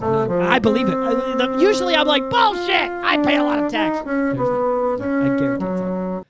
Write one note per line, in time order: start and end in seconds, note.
0.00 0.27 A3
0.27 0.58 F3
0.62 2.49 C4
2.49 3.09 F4
3.09 3.72 D4
3.73 4.04 D#4
4.04 4.36 C#4
4.36 4.98 B3
4.98 5.59 C#4
5.59 6.21 F#3